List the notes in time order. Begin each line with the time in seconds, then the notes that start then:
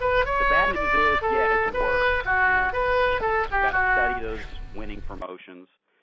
0.00 B4
0.25 C#5
0.74 D5
1.21 A4
1.73 B4
2.25 F#4
2.72 B4
3.20 A4
3.51 G4
3.71 F#4